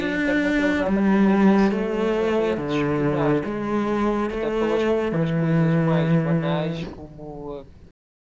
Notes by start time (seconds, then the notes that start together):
0.00 D4
0.86 G3
1.71 A3
2.57 D3
3.44 G#3
4.30 A3
5.12 E3